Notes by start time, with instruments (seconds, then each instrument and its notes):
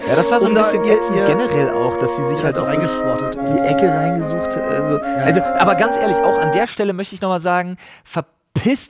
0.00 bassoon A#3, horn C#4 A#4, flute C#5
0.44 horn D#4
0.83 horn F4
2.49 bassoon C4, horn D#4 G#4, flute D#5
3.32 horn C#4, bassoon C#4, flute F5
4.18 bassoon G#3, horn C4, flute D#5
5.00 bassoon C#4, horn C#4, flute F5
5.43 bassoon C4
5.81 bassoon A#3, horn A#4, flute G5